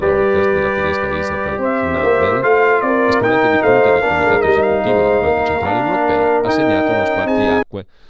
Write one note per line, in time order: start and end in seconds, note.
0.00 1.57 G3
0.00 2.42 G4
0.00 1.59 B4
0.00 1.62 D5
1.57 1.98 C4
1.57 2.80 C5
1.57 2.42 E5
2.02 2.43 A#3
2.42 2.82 A3
2.42 3.23 F4
2.42 2.81 F5
2.81 3.20 C4
2.81 3.63 A#4
2.81 3.21 D5
3.20 3.60 D#4
3.20 4.01 D#4
3.20 3.62 G5
3.62 4.02 A3
3.62 4.00 C5
3.62 4.42 F5
4.00 4.23 A#3
4.00 4.40 D4
4.00 4.81 A#4
4.23 4.43 G#3
4.40 4.83 G3
4.40 5.61 D#4
4.40 4.62 D#5
4.62 6.43 F5
4.83 5.23 G#3
4.83 5.23 C5
5.23 6.44 A#3
5.23 7.24 A#4
5.65 6.44 D4
6.44 7.63 D#4
6.44 6.85 D#4
6.44 7.27 G5
6.86 7.24 C#4
7.24 7.63 C4
7.24 7.63 G#4
7.24 7.63 G#5